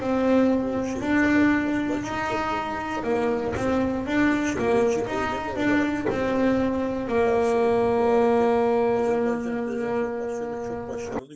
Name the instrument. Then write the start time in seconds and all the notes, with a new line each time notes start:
double bass
0.00 C4
1.01 D4
2.02 D#4
3.03 A#3
3.56 C4
4.06 D4
4.58 A#3
5.06 D#4
5.55 D4
6.09 C4
7.07 A#3